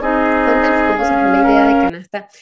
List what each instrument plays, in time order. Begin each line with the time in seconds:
0.00 bassoon C4, clarinet D#4, oboe G#4, flute D#5
0.96 bassoon C#4, clarinet C#4, flute F5
1.43 oboe A#4